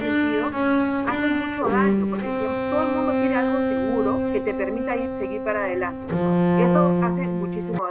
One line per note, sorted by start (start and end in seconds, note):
0.00 0.52 D4
0.52 1.07 C#4
1.09 1.64 D4
1.68 2.21 G3
2.21 6.10 C4
6.10 7.77 F3